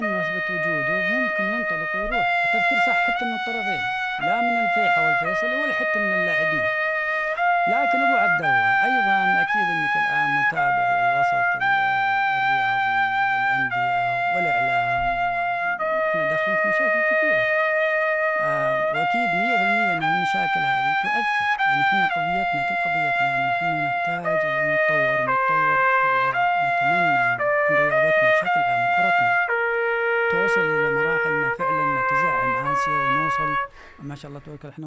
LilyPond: \new Staff \with { instrumentName = "trumpet" } { \time 4/4 \tempo 4 = 57 dis''2 f''4 fis''4 | f''4 dis''2 f''4 | g''4 gis''4 f''4 g''4~ | g''4 f''2 dis''4~ |
dis''2 f''4 g''4 | gis''8 g''8 f''2 dis''4 | c''4 f''4 d''8 dis''8 f''4 | ais'2 c''4 cis''4 | }